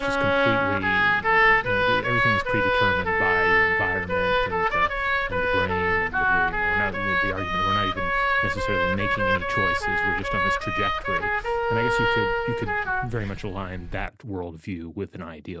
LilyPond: \new Staff \with { instrumentName = "oboe" } { \time 4/4 \tempo 4 = 147 cis'2 gis'4 a'4 | b'4 cis''4 b'4. a'8~ | a'2 b'4 a'8 d''8 | cis''4 b'4 a'4 fis'4 |
gis'4 cis''4 dis''4. cis''8~ | cis''4 c''4 cis''8 c''8 cis''4 | gis'4 cis''4 dis''4 cis''8 gis'8 | ais'2. gis'8 fis'8 | }